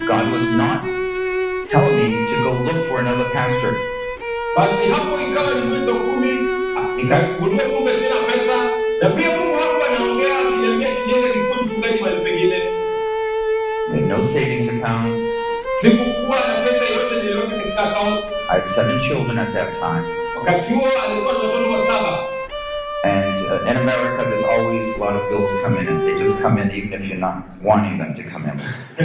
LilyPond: \new Staff \with { instrumentName = "violin" } { \time 4/4 \tempo 4 = 72 e'4 fis'4 gis'8 ais'8 b'4~ | b'4 ais'4 fis'2~ | fis'4 a'2 b'4 | fis'4 b'4 a'2~ |
a'2 ais'8. c''16 d''4~ | d''4 dis''4 d''4 ais'4~ | ais'4 c''2 d''4~ | d''8 c''4. b'4 g'4 | }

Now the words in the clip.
God was not telling me to go look for another pastor. basi hapo ikawa ni mwezi wa kumi ah, nikagundua kumbe sina pesa na pia mungu hapo anaongea akiniambia tiniende nikuwe mchungaji mahali pengine had no savings account. sikukuwa na pesa yoyote niliweka katika account I had seven children at that time. wakati huo alikuwa na watoto wa saba And uh, in America, there's always a lot of bills come in, and they just come in even if you're not wanting them to come in.